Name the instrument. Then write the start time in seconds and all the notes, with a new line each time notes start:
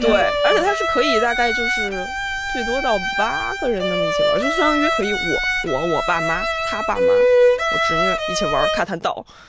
violin
0.00 D5
0.65 E5
1.27 F#5
1.91 G5
3.79 D5
4.42 E5
5.02 F#5
5.66 E5
6.95 B4
7.58 E5
8.18 D#5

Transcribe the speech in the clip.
对，而且它是可以大概就是最多到八个人那么一起玩，就相当于可以我我我爸妈他爸妈。我侄女一起玩卡坦岛，